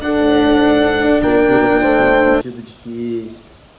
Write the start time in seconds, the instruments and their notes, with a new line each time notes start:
0.00 bassoon D4, cello D4, horn A4, violin F#5
1.22 bassoon A#3, horn A#4, violin G5
1.81 bassoon A3, horn C5